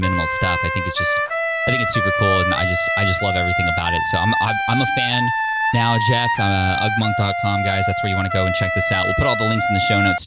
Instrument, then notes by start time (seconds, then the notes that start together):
trumpet
0.01 C5
0.95 D5
1.29 E5
1.93 D5
2.56 E5
3.18 F5
3.84 A5
4.46 G5
5.12 A5
5.73 A#5
6.37 G5
7.03 F5
8.29 E5
9.57 F5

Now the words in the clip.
minimal stuff. I think it's just, I think it's super cool, and I just, I just love everything about it. So I'm, I'm a fan now, Jeff. I'm a ugmonk.com guys. That's where you want to go and check this out. We'll put all the links in the show notes